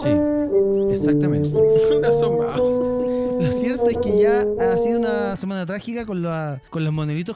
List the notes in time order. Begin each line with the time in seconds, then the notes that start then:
0.01 D4
0.50 G3
1.00 D3
1.54 A3
2.02 A#3
2.55 B3
3.78 A#3
3.94 B3
4.06 G#3
4.57 A#3